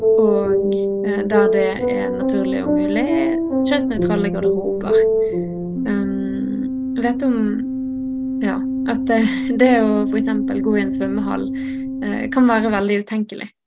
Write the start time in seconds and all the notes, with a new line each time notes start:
0.00 A3
0.45 G3
1.30 A3
1.79 B3
2.19 C4
2.65 D4
3.07 E4
3.49 C4
3.97 F3
4.40 G3
4.87 A3
5.31 F3
5.74 C4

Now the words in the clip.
og eh, der det er naturlig og mulig, kjønnsnøytrale garderober. Jeg vet om ja, at det, det å f.eks. gå i en svømmehall eh, kan være veldig utenkelig